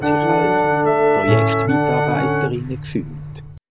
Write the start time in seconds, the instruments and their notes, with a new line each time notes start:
0.00 tuba D3, trombone D4, horn A4, trumpet F#5
0.21 tuba E3
0.43 tuba F#3
0.63 tuba D3
0.84 tuba A3, trumpet E5
1.26 tuba A2, trombone C#4
1.67 tuba D3, trombone D4, trumpet F#5
2.10 trombone C#4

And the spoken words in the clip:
sich als Projektmitarbeiterinnen gefühlt.